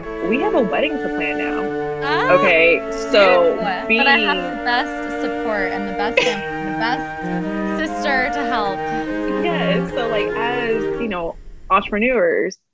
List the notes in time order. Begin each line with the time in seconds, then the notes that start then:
0.00 A3 E4 A4 C#5
0.83 D4 F#5
1.67 D3
2.48 A3 C#4 E5
4.12 D4 F5
4.33 C4
4.53 A#3 A#4
6.16 D#3 D#4 G5
7.22 F3
7.41 G3 D#5
7.82 G#3 C5 F5
8.23 A#3 D4 A#4
8.63 D#3 D#4 G5
9.05 G#3 G#4 C5
9.27 G3
9.47 F3 C#4 C#5
9.69 G4
9.88 D#3 D#4 G#4 C5
10.28 C#3 F4 A#4
10.68 D#3 D#4 G4
10.94 C#4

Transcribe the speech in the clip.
we have a wedding to plan now. Ah, okay, so being but I have the best support and the best family and the best sister to help. Yes. So like as, you know, entrepreneurs,